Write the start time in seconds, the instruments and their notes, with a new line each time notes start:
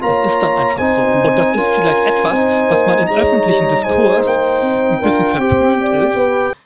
0.00 tuba A#3, trombone F4, horn C#5, trumpet A#5
0.77 tuba C4, trombone D#4, horn C5, trumpet G#5
1.54 tuba C#4, trombone F4, horn A#4
2.30 tuba C4, trombone D#4, horn C5
2.68 tuba A#3
3.07 tuba G#3, horn C#5, trumpet A#5
3.46 tuba G3
3.83 tuba G#3, horn C5, trumpet G#5
4.26 tuba A#3, trumpet G5
4.61 tuba C4
4.98 tuba D4, trombone F4, horn A#4
5.37 tuba C4, trombone G4, horn C5
5.80 horn D5
6.14 tuba B3, horn B4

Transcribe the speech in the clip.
Das ist dann einfach so. Und das ist vielleicht etwas, was man im öffentlichen Diskurs ein bisschen verpönt ist.